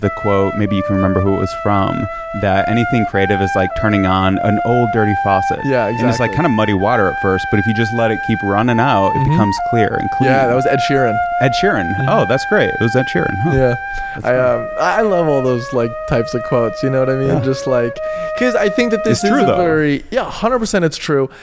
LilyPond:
\new Staff \with { instrumentName = "flute" } { \time 4/4 \tempo 4 = 97 e''4 d''4 e''2 | f''4 g''4 e''4 f''4 | g''4 a''2 g''4~ | g''2 a''4 ais''8 f''8 |
g''4 f''2 g''4~ | g''2. dis''4~ | dis''4 cis''8 dis''2~ dis''8 | cis''4 dis''2 f''4 | }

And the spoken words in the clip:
the quote, maybe you can remember who it was from, that anything creative is like turning on an old dirty faucet. Yeah, exactly. And it's like. Mm-hmm. kind of muddy water at first, but if you just let it keep running out, it becomes clear and clean. Yeah, that was Ed Sheeran. Ed Sheeran. Oh, that's great. It was Ed Sheeran. Huh. Yeah, I um I love all those like types of quotes. You know what I mean? Yeah. Just like because I think that this It's is true, a though. very yeah, hundred percent it's true.